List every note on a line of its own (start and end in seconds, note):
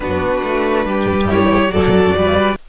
0.00 0.41 B3
0.00 1.26 D4
0.00 0.87 F#4
0.00 1.27 B4
0.43 0.85 A3
0.85 1.67 G3
0.85 1.72 G4
1.29 1.69 E4
1.29 1.71 C#5
1.67 2.10 F#3
1.67 2.54 F#4
1.67 2.15 A4
1.67 2.56 D5
2.16 2.56 G3
2.16 2.56 B4